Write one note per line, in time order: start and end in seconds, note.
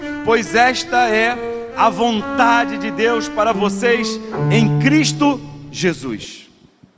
0.00 0.43 D4
0.44 0.86 E4
0.86 1.30 F4
1.32 1.71 A#3
1.71 2.14 C4
2.19 3.04 C#4
3.04 3.48 D4
3.50 3.90 G3
3.90 4.33 A3
4.36 5.23 D3